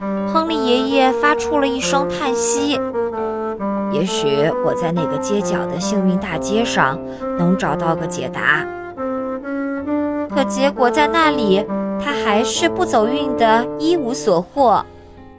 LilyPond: \new Staff \with { instrumentName = "bassoon" } { \time 4/4 \tempo 4 = 134 g4 a4 ais2 | f4 ais4 c'8 ais8 a4 | g4 a4 b4 c'4 | f4 g4 c2 |
c'4 f2 f'4 | c'4 cis'4 d'4 g4 | a4 d4 g4 a4 | a,4 d2. | }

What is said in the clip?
亨利爷爷发出了一声叹息：“也许我在那个街角的幸运大街上能找到个解答。”可结果在那里。他还是不走运的，一无所获。